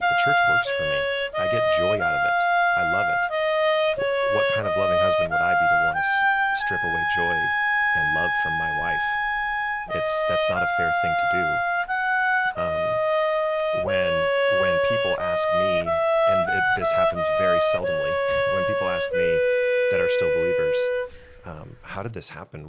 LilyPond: \new Staff \with { instrumentName = "clarinet" } { \time 4/4 \tempo 4 = 91 f''4 cis''4 dis''4 f''4~ | f''4 dis''4 cis''4 dis''4 | f''4 g''4 gis''2~ | gis''2. dis''4 |
f''2 fis''4 dis''4~ | dis''4 cis''2 dis''4 | e''4 fis''8 e''8 dis''4 cis''4~ | cis''4 b'2. | }